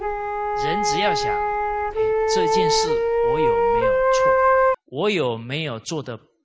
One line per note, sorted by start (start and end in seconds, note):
0.00 1.90 G#4
1.94 2.86 A4
2.86 3.81 A#4
3.81 4.74 C5